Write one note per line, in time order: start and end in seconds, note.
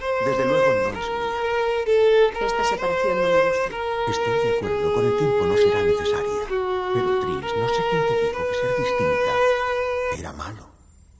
0.00 0.92 C5
0.94 1.85 A#4
1.85 2.32 A4
2.34 2.77 A#4
2.77 3.69 C5
3.70 4.62 A#4
4.62 6.47 G#4
6.49 7.41 F#4
7.41 8.33 A#4
8.33 10.15 B4